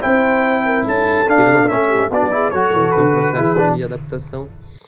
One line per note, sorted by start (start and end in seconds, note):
0.00 0.87 C4
0.00 1.25 E4
0.00 0.63 C5
0.00 0.85 G5
0.65 0.84 A#4
0.84 1.27 C#4
0.84 1.88 A4
0.84 1.29 A5
1.27 1.69 D4
1.27 1.68 D4
1.27 1.68 F5
1.68 2.10 A3
1.68 2.10 C#4
1.68 2.09 E5
1.88 2.09 G4
2.10 2.52 B3
2.10 2.31 D4
2.10 2.32 F#4
2.10 2.50 D5
2.31 2.51 E4
2.31 2.53 G#4
2.50 2.72 F#3
2.50 3.35 F#4
2.50 3.35 A4
2.50 2.91 C#5
2.72 2.93 E3
2.91 3.37 D3
2.91 3.74 B4
3.35 3.79 E3
3.35 3.56 E4
3.35 3.77 G#4
3.57 3.78 D4